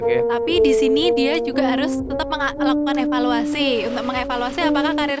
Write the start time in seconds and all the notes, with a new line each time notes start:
0.00 A#3
0.52 A3
1.01 A#3
1.53 C4
2.08 C#4
2.56 D4
3.57 C#4
4.60 D4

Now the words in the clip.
oke. Tapi di sini dia juga harus tetap melakukan evaluasi untuk mengevaluasi apakah karir